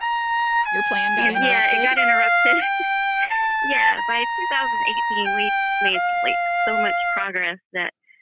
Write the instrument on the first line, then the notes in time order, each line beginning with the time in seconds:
trumpet
0.00 A#5
0.65 G#5
1.34 G5
1.96 F5
2.61 G5
3.29 A5
3.96 A#5
5.24 G5
5.93 F5